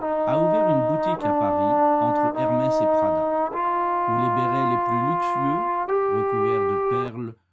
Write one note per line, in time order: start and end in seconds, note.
0.00 1.18 D#4
1.18 2.34 D4
2.34 3.51 D#4
3.52 5.88 F4
5.88 7.05 G4